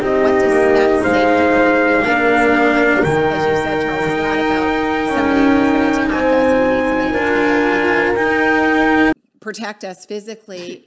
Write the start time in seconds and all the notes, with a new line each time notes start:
0.00 C4 D#4 G4 D#5
0.49 A#3
1.02 G#3 C5 F5
2.02 A#3 D4 A#4
3.03 D#3 D#4 G5
4.08 D#4
5.08 C#4
6.11 C4 C5 G#5
7.11 D4 F4 A#4
8.15 D#4 G5